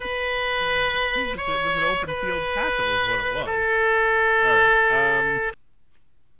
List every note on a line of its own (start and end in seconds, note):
0.00 1.37 B4
1.37 2.06 C#5
2.07 3.45 B4
3.45 5.52 A4